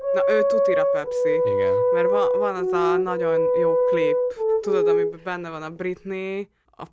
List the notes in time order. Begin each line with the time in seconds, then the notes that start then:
0.00 C#5
1.03 B4
2.55 F#4
3.07 B4
4.37 A4
4.62 G#4